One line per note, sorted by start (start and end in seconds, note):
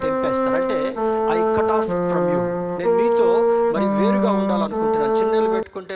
0.00 0.92 C4
0.95 1.87 A3
1.87 2.80 F3
2.83 3.74 A#3
3.74 4.67 G3
4.70 5.63 A3